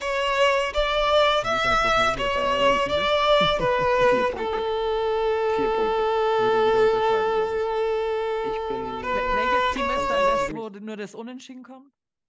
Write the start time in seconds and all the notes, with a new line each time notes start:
0.00 C#5
0.73 D5
1.44 E5
2.18 C#5
2.88 D5
3.59 B4
4.37 A4
9.02 B4
9.77 C#5